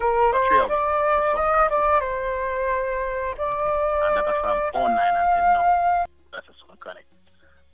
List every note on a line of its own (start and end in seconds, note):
0.00 0.32 A#4
0.32 0.66 C5
0.68 1.35 D5
1.35 1.69 D#5
1.69 2.00 D5
2.00 3.35 C5
3.37 4.72 D5
4.73 6.06 F5